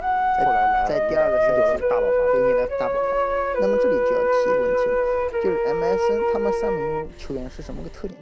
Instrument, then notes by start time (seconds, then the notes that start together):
flute
0.00 F#5
0.89 D#5
1.80 B4
2.69 C#5
3.54 B4
5.31 A#4